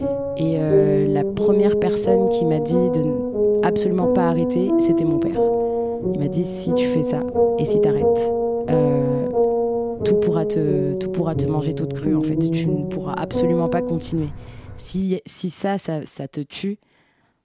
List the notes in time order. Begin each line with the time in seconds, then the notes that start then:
0.00 C#4
0.68 G3
1.36 G#3
2.04 A#3
2.70 B3
3.32 G#3
4.00 B3
4.67 E4
5.35 A#3
6.02 F#3
6.67 B3
7.34 A#3
7.66 G#3
8.00 A#3
8.68 B3
9.33 A#3
10.00 G#3
10.65 F#3
11.35 C#3
12.01 D#3
12.34 E3
12.65 F#3
13.33 B3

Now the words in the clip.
Et la première personne qui m'a dit de absolument pas arrêter, c'était mon père. Il m'a dit, si tu fais ça et si tu arrêtes, tout pourra te manger toute crue en fait tu ne pourras absolument pas continuer si si ça ça, ça te tue